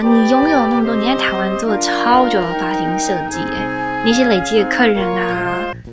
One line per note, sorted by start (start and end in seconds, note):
0.00 0.83 B3
0.00 1.65 G4
0.00 0.82 D5
0.00 0.84 G5
0.83 1.63 C4
0.83 1.66 C5
0.83 1.65 D#5
1.63 2.45 D4
1.63 2.48 F4
1.63 3.30 A#4
1.63 2.47 F5
2.47 3.29 D#4
2.47 4.12 D#4
2.47 3.28 G5
3.28 4.12 C4
3.28 4.94 G#4
3.28 4.10 G#5
4.10 4.50 C#4
4.10 4.53 C#4
4.10 5.73 F5
4.50 4.93 C4
4.50 4.91 D#4
4.93 5.34 A#3
4.93 5.73 F4
4.93 5.36 C#5
5.34 5.73 G#3
5.34 5.73 C5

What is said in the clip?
你拥有那么多，你在台湾做了超久的发型设计，哎，那些累积的客人啊，